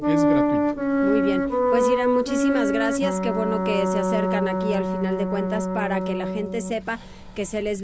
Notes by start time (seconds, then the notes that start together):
0.00 D4
0.75 C#4
1.49 B3
2.25 C#4
3.01 F#3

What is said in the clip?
es gratuito. Muy bien, pues Irán, muchísimas gracias. Qué bueno que se acercan aquí al final de cuentas para que la gente sepa que se les